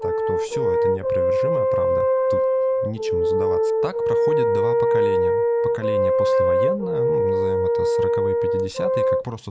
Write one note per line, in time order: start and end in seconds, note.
0.00 0.48 A4
0.51 0.99 A#4
1.02 2.95 C5
2.96 3.91 A4
3.91 5.80 A#4
5.80 6.77 C5
6.79 8.72 A#4
8.74 9.22 C5